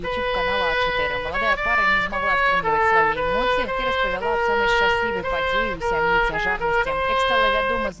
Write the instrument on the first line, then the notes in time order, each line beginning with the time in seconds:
oboe
0.03 B4
1.33 C#5
1.56 D5
2.11 C#5
2.63 A4
3.15 B4
3.66 C5
4.20 A#4
5.23 C5
5.80 A#4
6.32 G#4
6.60 A#4
6.85 C5